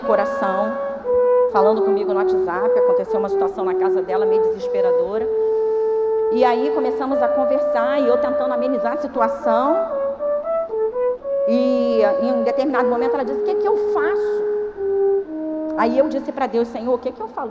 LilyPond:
\new Staff \with { instrumentName = "horn" } { \time 4/4 \tempo 4 = 118 cis''2 b'4 a'8 g'8 | fis'4 b'4 a'8 g'8 fis'4 | a'4 b'4 a'2~ | a'2 d''2~ |
d''2 cis''8 d''8 e''8 cis''8 | d''8 e''8 a'8 b'8 cis''2~ | cis''4 b'8 ais'8 gis'2~ | gis'4 g'4 dis'2 | }